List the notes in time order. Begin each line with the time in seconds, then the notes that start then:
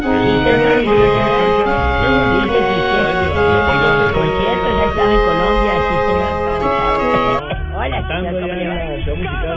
0.00 C4 D#4 G#4 F#5
0.42 A#3 A#4
0.83 G#3 G#4 C5 D#5
1.64 C#4 C#5 F5
2.06 C4
2.47 A#3 F#4 F#5
3.31 G#3 G#4 F5
4.10 F#3 A#4 D#5
4.92 G#3 G#4 C5
6.60 C#4 C#5 E5
6.98 B3 D#5